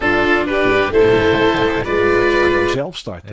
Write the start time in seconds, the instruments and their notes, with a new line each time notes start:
0.00 tuba D4, viola D4, violin F4, oboe A4
0.46 violin G4, oboe B4
0.89 tuba A3, viola E4, violin A4, oboe C5
1.83 tuba G#3, viola F4, violin B4, oboe D5